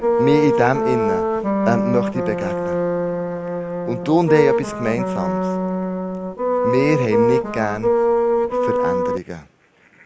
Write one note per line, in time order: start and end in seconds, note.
0.00 0.71 A#3
0.72 1.42 A3
1.42 2.12 G3
2.13 4.24 F3
4.25 4.60 A#3
4.60 4.95 G#3
4.95 6.36 F#3
6.36 7.07 B3
7.09 7.42 A#3
7.42 7.77 G#3
7.81 8.48 A#3
8.48 9.17 B3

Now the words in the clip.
mir in dem Innen ähm, möchte begegnen. Und du und ich haben etwas Gemeinsames. Wir haben nicht gerne Veränderungen.